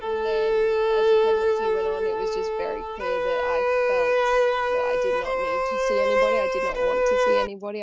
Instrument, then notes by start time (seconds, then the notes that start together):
violin
0.00 A4
2.99 B4
5.24 C5
6.74 B4